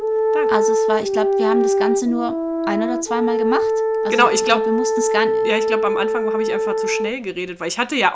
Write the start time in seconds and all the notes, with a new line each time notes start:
0.00 A4
1.01 G4
2.05 E4
3.06 A4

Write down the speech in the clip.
Danke. Also es war, ich glaube, wir haben das Ganze nur ein oder zweimal gemacht. Also genau, ich glaube, glaub, wir mussten es gar nicht. Ja, ich glaube, am Anfang habe ich einfach zu schnell geredet, weil ich hatte ja